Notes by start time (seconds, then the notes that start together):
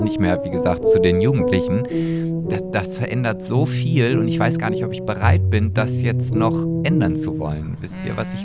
0.00 D#4
0.27 C#4
0.52 B3
0.82 A3
1.37 B3
1.90 E3
2.45 F#3
3.54 B2
4.09 E3
4.65 F#3
5.20 F#2
5.75 B2
6.31 E3
6.86 D#3